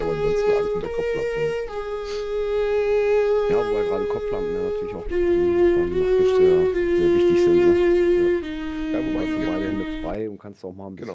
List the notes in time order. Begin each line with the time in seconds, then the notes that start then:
0.00 G#4
0.84 A#4
1.67 G#4
5.10 F4
5.91 F#4
6.73 F4
8.42 D#4